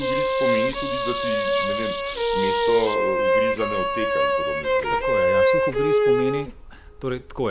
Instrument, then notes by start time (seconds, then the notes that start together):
violin
0.00 C5
0.73 C#5
2.16 A#4
2.85 C5
3.57 C#5
4.63 C5
4.83 A#4
5.01 C5
5.73 G#4